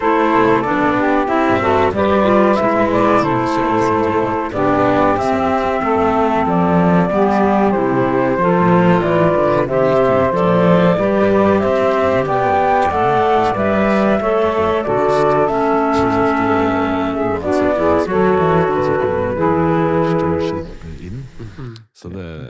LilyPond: <<
  \new Staff \with { instrumentName = "flute" } { \time 4/4 \tempo 4 = 93 c''4 d''4 e''4 d''4 | e''8 d''8 c''2 d''4 | e''2 d''2 | c''2 d''4 e''4 |
d''2 e''4 g''4 | fis''4 e''2 d''4 | e''2. d''4 | cis''4 b'2. | }
  \new Staff \with { instrumentName = "saxophone" } { \time 4/4 a'4. g'4 a'8 b'4~ | b'4 a'2 g'4~ | g'4 a'2 g'4~ | g'4 a'4 b'4 c''4~ |
c''4 b'4 c''4 d''4~ | d''2 cis''4 a'4~ | a'2~ a'8 gis'8 fis'8 gis'8 | a'2 gis'2 | }
  \new Staff \with { instrumentName = "clarinet" } { \time 4/4 e'4 d'4 e'8 fis'8 g'8 f'8 | e'2. d'4 | c'2. b4 | e'4 f'2 g'4 |
a'4 g'2. | a'4 b'4 a'4 fis'4 | cis'2. d'8 e'8 | fis'2 e'2 | }
  \new Staff \with { instrumentName = "cello" } { \time 4/4 a4 b4 c'4 g4 | gis4 a2 b4 | c'4 a4 f4 g4 | c4 f4 e8 d8 c4 |
f4 g4 c'4 b4 | a4 g4 a4 d4 | a2. b4 | fis8 e8 d8 b,8 e2 | }
>>